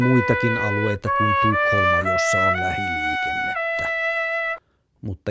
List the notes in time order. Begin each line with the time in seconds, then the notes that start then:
0.00 B4
1.05 C#5
1.51 D5
2.04 E5
2.54 F#5
3.55 E5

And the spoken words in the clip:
muitakin alueita kuin Tukholma, jossa on lähiliikennettä. Mutta